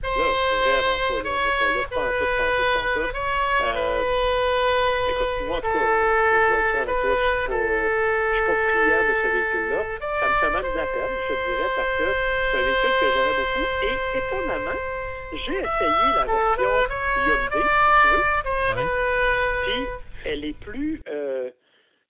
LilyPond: \new Staff \with { instrumentName = "oboe" } { \time 4/4 \tempo 4 = 96 c''2 cis''4 b'4~ | b'4 cis''4 b'2~ | b'4 a'2 b'4 | a'1 |
d''4 c''2.~ | c''1~ | c''4 e''4 a'8 b'8 cis''4 | d''4. c''8 b'2 | }